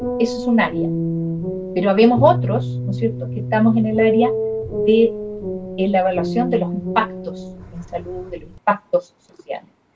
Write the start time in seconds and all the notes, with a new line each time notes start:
0.00 B3
0.71 E3
1.41 F#3
2.16 B2
3.94 A3
4.71 G#3
5.41 F#3
6.16 F3
6.84 F#3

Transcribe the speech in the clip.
eso es un área. Pero habemos otros, ¿no es cierto?, que estamos en el área de la evaluación de los impactos en salud, de los impactos sociales.